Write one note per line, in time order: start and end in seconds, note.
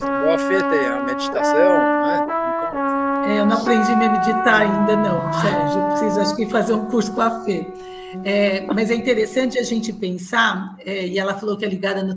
0.00 1.37 C#4
1.37 2.27 D4
2.27 2.72 E4
2.72 3.63 C#4
3.66 4.56 F#4
4.56 5.47 E4
5.48 6.37 D4
6.37 10.00 F#4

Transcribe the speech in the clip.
Boa Fê, tem a meditação, né? Me conta. É, eu não aprendi a meditar ainda, não, Sérgio. Eu preciso, acho que, fazer um curso com a Fê. É, mas é interessante a gente pensar, é, e ela falou que é ligada no